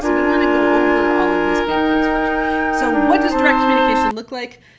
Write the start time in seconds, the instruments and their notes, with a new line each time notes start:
0.00 bassoon D4, clarinet F4, oboe A#4, flute G#5
1.66 bassoon D#4, clarinet D#4, flute G5
2.91 bassoon D4
3.30 bassoon C4, oboe C5, flute A5